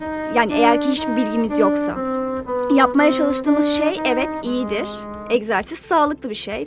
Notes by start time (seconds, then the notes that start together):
0.00 D#4
0.49 D4
0.96 D#4
1.48 D4
1.94 C4
2.45 B3
2.97 C4
3.44 D4
3.96 D#4
4.44 G#3